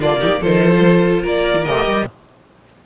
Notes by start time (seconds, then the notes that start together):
0.00 A#3 D4 F4 D5
0.19 D#4 G4
0.40 F3 F4 A4 C5
1.22 A#3 A#4 D5
1.64 A3 G4 D#5
1.87 G3